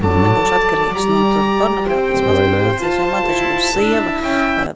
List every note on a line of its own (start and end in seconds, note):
0.00 0.94 F#3
0.00 0.94 A4
0.00 1.86 D5
0.00 0.94 A5
0.94 1.88 G3
0.94 2.80 G4
0.94 1.88 A#5
1.86 2.77 C4
1.86 3.73 C5
1.86 2.81 G5
2.77 3.24 F4
2.77 3.74 F4
2.77 4.21 A5
3.28 3.75 E4
3.75 4.22 D4
3.75 4.66 E4
3.75 4.66 E5
4.22 4.66 C#4
4.22 4.66 G5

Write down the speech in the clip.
mm -hmm. nebūšu atkarīgs no pornogrāfijas, masturbācijas, jo man taču būs sieva eh,